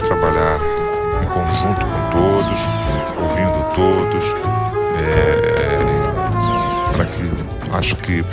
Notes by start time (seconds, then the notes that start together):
0.00 A4
0.59 G#4
1.28 F#4
1.88 E4
3.19 D#4
3.79 G#4
4.41 F#4
4.72 G#4
5.03 A#4
5.66 G#4
6.16 F#4
6.32 F4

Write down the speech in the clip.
trabalhar em conjunto com todos, ouvindo todos, é, para que acho que